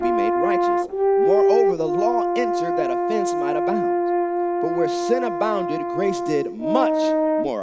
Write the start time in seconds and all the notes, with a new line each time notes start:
0.00 F4
0.88 G4
1.77 F4
6.59 D#4